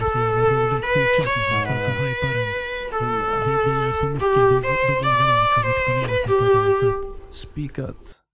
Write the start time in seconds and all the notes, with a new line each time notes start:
0.00 A4
0.82 B4
1.26 C#5
1.65 B4
2.91 A4
4.20 G4
4.63 C5
5.03 D5
5.63 C5
6.08 B4
6.27 G4